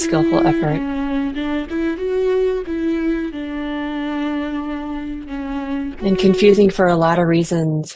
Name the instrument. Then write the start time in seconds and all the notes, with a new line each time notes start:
viola
0.00 E4
0.68 C#4
1.34 D4
1.69 E4
1.97 F#4
2.66 E4
3.31 D4
5.26 C#4
5.99 F#4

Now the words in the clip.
skillful effort? And confusing for a lot of reasons,